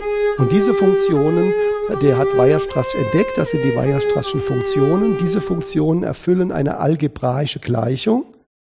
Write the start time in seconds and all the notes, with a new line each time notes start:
0.00 G#4
0.37 G4
1.15 G#4
1.92 G4
2.69 C5
3.45 A#4
3.85 G#4
4.23 G4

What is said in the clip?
Und diese Funktionen, der hat Weierstrass entdeckt, das sind die Weierstraßschen Funktionen. Diese Funktionen erfüllen eine algebraische Gleichung.